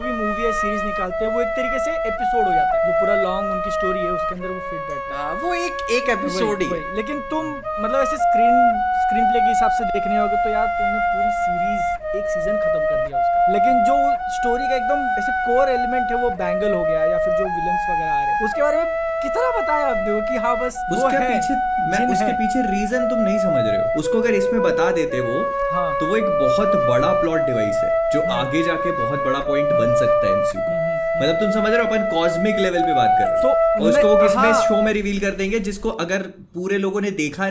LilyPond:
\new Staff \with { instrumentName = "flute" } { \time 4/4 \tempo 4 = 55 dis''4 e''4 fis''8 e''8 dis''4 | cis''2. dis''8 f''8 | fis''4 f''2 dis''4 | f''4 fis''2 dis''4 |
gis''4 e''2 fis''4~ | fis''4 e''4 b'4 cis''4 | d''4 e''4 cis''4 d''4 | e''2 fis''8 e''8 d''8 e''8 | }